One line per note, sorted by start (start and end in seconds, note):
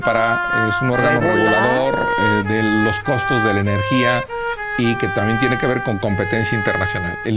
0.01 0.91 F4
0.91 1.19 G4
1.19 1.80 A4
1.84 2.44 A#4
2.44 3.04 G#4
3.04 3.64 G4
3.65 4.26 C5
4.28 4.56 A#4
4.56 4.82 G#4
4.82 6.04 G4
6.07 7.28 G#4